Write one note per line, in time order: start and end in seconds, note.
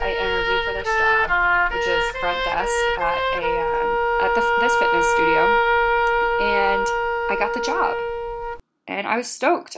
0.00 0.85 A#4
0.85 1.27 A4
1.28 1.69 F4
1.69 2.12 A#4
2.14 2.56 C5
2.59 2.99 A#4
2.99 3.41 C5
3.41 8.56 A#4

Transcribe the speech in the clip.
I interview for this job, which is front desk at a um, at the, this fitness studio, and I got the job, and I was stoked.